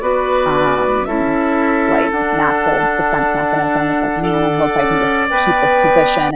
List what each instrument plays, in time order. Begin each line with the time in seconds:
0.00 bassoon B3, clarinet F#4, oboe B4, flute D5
1.05 bassoon C#4, clarinet E4, oboe A4, flute E5
2.11 bassoon D4, clarinet D4, flute F#5
4.21 clarinet A4, oboe D5
4.76 bassoon C#4
5.29 bassoon B3, clarinet B4, flute G5